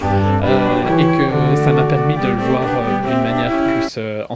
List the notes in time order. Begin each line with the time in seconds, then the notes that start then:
0.00 G2 B3 D4 G4
0.22 C4 A4
0.40 G3 D4 G4 B4
0.64 F#3
0.86 E3 E4 C#5
1.29 D3 A3 F#4 D5
2.16 G3 B3 G4
2.37 A3 C4
2.62 B3 D4
2.82 G3 B3
3.02 C4 E5
3.27 D4
3.46 C#4 E4